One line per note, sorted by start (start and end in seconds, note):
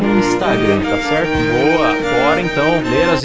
0.00 0.42 A#2
0.00 0.40 D4
0.00 0.42 F4
0.00 0.39 A#4
0.39 0.59 G3
0.39 1.02 D#4
0.39 0.81 G4
0.39 0.79 D#5
0.59 0.79 D#3
0.81 1.21 A#3
0.81 2.83 A#4
0.81 1.23 F5
1.03 1.19 D4
1.19 1.61 D#3
1.19 2.00 D#4
1.19 2.02 G5
1.62 2.01 D#4
2.01 2.43 A#3
2.01 2.42 D4
2.01 2.42 F5
2.42 2.82 D#4
2.42 3.20 D#4
2.42 2.82 G5
2.82 3.20 C4
2.82 3.20 C5
2.82 3.20 A5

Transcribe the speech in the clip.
no Instagram, tá certo? Boa, bora então ler as